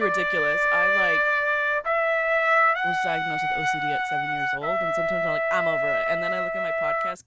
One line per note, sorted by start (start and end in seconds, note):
0.00 1.83 D5
1.85 2.75 E5
2.75 4.59 F#5
4.62 7.15 E5